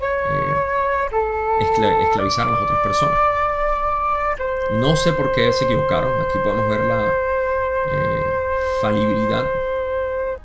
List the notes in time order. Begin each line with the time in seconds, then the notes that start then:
0.00 C#5
1.11 A4
2.18 D5
4.38 C5